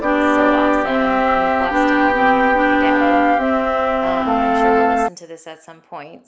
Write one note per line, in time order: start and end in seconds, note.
0.00 0.85 B3
0.00 0.87 D4
0.00 4.25 G4
0.00 0.84 D5
0.84 1.70 C4
0.84 1.69 E5
1.70 3.37 B3
1.70 2.12 D4
1.70 2.99 G5
2.13 2.54 C4
2.54 3.39 D4
2.99 3.39 F5
3.37 4.22 C4
3.37 5.08 C4
3.37 4.24 E5
4.25 5.08 A3
4.25 5.08 A4
4.25 5.08 F5